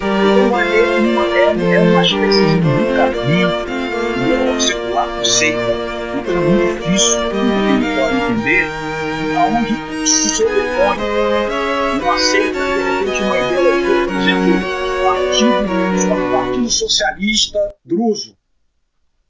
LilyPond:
<<
  \new Staff \with { instrumentName = "violin" } { \time 4/4 \tempo 4 = 115 d''4 f''4 d''4 c''4 | ais'4 c''4 d''4 f''4~ | f''8 dis''8 d''2. | c''4 d''4 dis''4 f''4 |
g''2. ais''4 | gis''4 dis''4 e''4 fis''8. gis''16 | a''4 gis''2 fis''4~ | fis''4 d''4 cis''8 b'4. | }
  \new Staff \with { instrumentName = "violin" } { \time 4/4 ais'4 c''4. ais'8 a'4 | g'4 f'2.~ | f'1~ | f'2 g'4 ais'4~ |
ais'1 | gis'8 ais'8 c''4 cis''4 b'4 | cis''8 ais'8 dis''4 cis''8 b'8 ais'4 | cis''4. b'8 ais'4 fis'4 | }
  \new Staff \with { instrumentName = "viola" } { \time 4/4 g'4 f'2. | d'8 dis'8 d'8 c'8 ais4 c'8 ais8 | c'4 ais2. | f4 ais4. dis'4 d'8 |
dis'1~ | dis'4 gis'2 fis'4~ | fis'2 f'4 cis'4 | fis'2 e'8 d'4. | }
  \new Staff \with { instrumentName = "cello" } { \time 4/4 g4 a4 ais4 f4 | g4 a4 ais4 a4~ | a4 ais4 ais,4 ais4 | a4 ais4 g4 ais4 |
dis2. dis'4 | b4 gis4 cis'4 dis'4 | cis'4 b4 cis'4 fis4 | ais4 b4 fis4 b,4 | }
>>